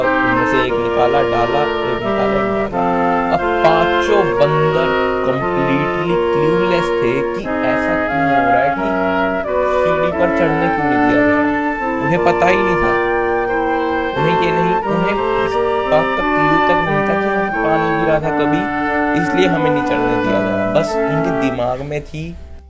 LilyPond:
<<
  \new Staff \with { instrumentName = "flute" } { \time 4/4 \tempo 4 = 89 c''4 d''2 e''4 | f''2 cis''4 dis''4~ | dis''4 cis''2 dis''4 | f''4 e''4 d''4 e''8 fis''16 g''16 |
fis''8 d''8 a''2 g''4~ | g''4 a''4 ais''2 | a''4 g''2 fis''4~ | fis''2 e''2 | }
  \new Staff \with { instrumentName = "oboe" } { \time 4/4 g'8 a'8 ais'2. | a'4 c''4. ais'4. | a'4 ais'2 gis'4~ | gis'4 ais'4 b'4 a'4~ |
a'2 d''2 | c''2 ais'8 c''8 d''4~ | d''2 cis''4 a'4~ | a'4 b'2 a'8 g'8 | }
  \new Staff \with { instrumentName = "clarinet" } { \time 4/4 dis'4 f'2 g'4 | c'4 f'4. fis'4. | f'2. dis'4 | cis'2 fis'4 e'4 |
d'4. e'8 f'2 | e'4 fis'4 g'2 | fis'4 g'4 e'4 d'4~ | d'2. cis'4 | }
  \new Staff \with { instrumentName = "bassoon" } { \time 4/4 c'4 ais4 a4 g4 | f4 a4 ais4 c'4 | f4 ais2 c'4 | cis'4 fis4 b4 cis'4 |
d'4. c'8 ais2~ | ais4 a4 g8 a8 ais8 c'8 | d'4 g4 a4 d4 | d'8 cis'8 b8 a8 g4 a4 | }
>>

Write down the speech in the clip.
उनमें से एक निकाला, डाला, एक निकाला, एक डाला। अब पाँचों बंदर कंप्लीटली क्ल्यूलेस थे कि ऐसा क्यों हो रहा है कि सीढ़ी पर चढ़ने क्यों नहीं दिया जा रहा? उन्हें पता ही नहीं था। उन्हें ये नहीं, उन्हें इस बात का क्ल्यू तक नहीं था कि यहाँ से पानी गिरा था कभी, इसलिए हमें नहीं चढ़ने दिया जा रहा। बस उनके दिमाग में थी